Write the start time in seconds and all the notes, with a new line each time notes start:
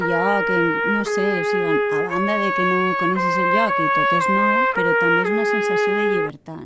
0.00 A#4
1.05 G#4
2.09 C#5
3.15 C5
3.67 C#5
4.20 C5
4.75 A#4
5.24 G#4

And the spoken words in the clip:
lloc, en, no sé, o sigui, a banda de que no coneixes el lloc i tot és nou, però també és una sensació de llibertat,